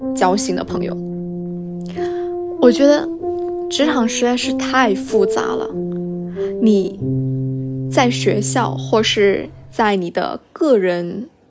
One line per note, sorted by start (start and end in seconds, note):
0.00 0.63 C4
0.68 1.94 F3
1.96 2.56 F4
2.56 3.19 E4
3.22 3.79 F4
3.79 4.42 B3
4.43 5.06 C4
5.10 5.71 A3
5.71 6.34 F3
6.34 6.98 G3
7.00 8.89 C3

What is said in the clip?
交心的朋友。我觉得职场实在是太复杂了。你在学校或是在你的个人